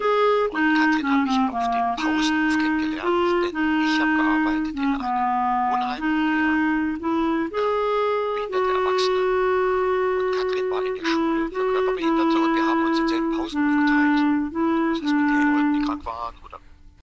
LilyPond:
\new Staff \with { instrumentName = "clarinet" } { \time 4/4 \tempo 4 = 120 gis'4 dis'4 cis'8 c'8 ais4 | dis'2 f'4 dis'4~ | dis'4. cis'8 b2 | dis'2 e'4 gis'4~ |
gis'4 fis'2.~ | fis'2 e'4 fis'4 | e'2. d'4~ | d'4 e'4 d'2 | }